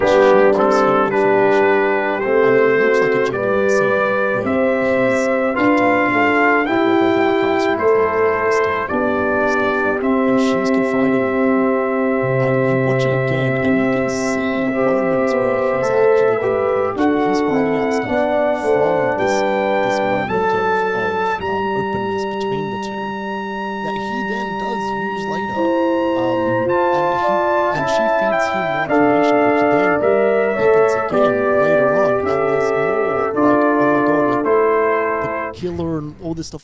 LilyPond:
<<
  \new Staff \with { instrumentName = "trumpet" } { \time 4/4 \tempo 4 = 54 g'8 a'8 b'4 c''4 d''4 | e''4 f''4 g''4 c''4 | d''4 e''2.~ | e''2.~ e''16 fis''8.~ |
fis''4~ fis''16 g''4 a''4 ais''8.~ | ais''1 | a''4. g''8 f''4 e''4 | d''4 e''4 d''4 c''4 | }
  \new Staff \with { instrumentName = "horn" } { \time 4/4 d'4 g'4. fis'8 b'4 | c''4 b'8 a'8 g'4 a'4 | g'1~ | g'4~ g'16 c''4. b'8 a'8.~ |
a'16 d''8 c''8 b'4 d''4.~ d''16~ | d''2. c''4~ | c''8 d''8 e''4 d''4. cis''8 | d''4 a'2. | }
  \new Staff \with { instrumentName = "trombone" } { \time 4/4 b8 c'8 d'4 c'4 g'4~ | g'4 f'4 e'2 | d'4 c'2.~ | c'4~ c'16 g'4 a'8 g'8 fis'8 e'16~ |
e'16 d'2 a'4 g'8.~ | g'1 | f'4 e'4 a'4 ais'8 a'8 | g'2 f'4 e'4 | }
  \new Staff \with { instrumentName = "tuba" } { \time 4/4 g2 a4 g4 | c'4 d'4 e'4 a4 | b4 c'2 c4~ | c16 c'4. b8 a4 d'8 c'16~ |
c'16 b8 a8 g4 fis4 g8.~ | g2. e'4 | f'4 cis'4 d'4 g8 a8 | b4 cis'4 d'4 a4 | }
>>